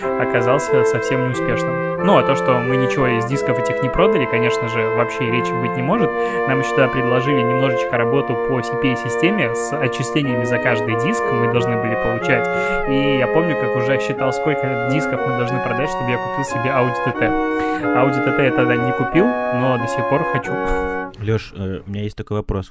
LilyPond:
<<
  \new Staff \with { instrumentName = "trumpet" } { \time 4/4 \tempo 4 = 91 c''2. d''4~ | d''4 e''4 c''2~ | c''4 d''2 c''4 | d''2.~ d''8 dis''8~ |
dis''8 d''4 dis''4 f''4 dis''8~ | dis''4. f''4. fis''8 gis''8 | ais''4 gis''4 fis''4 f''4 | fis''4 gis''2 fis''4 | }
  \new Staff \with { instrumentName = "horn" } { \time 4/4 g'4 a'8 b'8 c''2 | b'8 a'8 b'4 a'2~ | a'4 ais'2 c''4 | ais'2.~ ais'8 fis'8 |
gis'8 ais'4. c''8 cis''4 c''8~ | c''4. cis''2~ cis''8~ | cis''4. b'8 ais'4 b'8 ais'8~ | ais'4 dis''4 cis''8 b'8 ais'4 | }
  \new Staff \with { instrumentName = "trombone" } { \time 4/4 e'2 g'4 a'4 | g'8 f'8 e'2. | f'1~ | f'2.~ f'8 dis'8~ |
dis'8 f'4 fis'4 gis'4.~ | gis'2. fis'4~ | fis'4 f'4 fis'4 gis'4 | fis'2 f'4 cis'4 | }
  \new Staff \with { instrumentName = "tuba" } { \time 4/4 c'8 b8 a4 e4 f4 | g4 gis4 a2 | f4 ais2 a4 | ais2.~ ais8 b8~ |
b8 ais8 gis8 fis4 f8 fis8 gis8~ | gis4. cis'4 c'8 ais8 fis8~ | fis4 cis'4 dis'4 d'4 | dis'8 cis'8 b4 cis'4 fis4 | }
>>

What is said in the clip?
оказался совсем неуспешным. Ну, а то, что мы ничего из дисков этих не продали, конечно же, вообще речи быть не может. Нам еще тогда предложили немножечко работу по CPA-системе с отчислениями за каждый диск мы должны были получать. И я помню, как уже считал, сколько дисков мы должны продать, чтобы я купил себе Audi TT. Audi TT я тогда не купил, но до сих пор хочу. Леш, э, у меня есть такой вопрос.